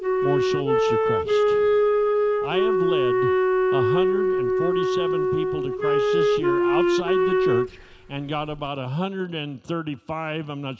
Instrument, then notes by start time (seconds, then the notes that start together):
clarinet
0.00 F#4
0.62 A4
1.25 G#4
2.50 F#4
5.78 G#4
6.40 F4
7.03 F#4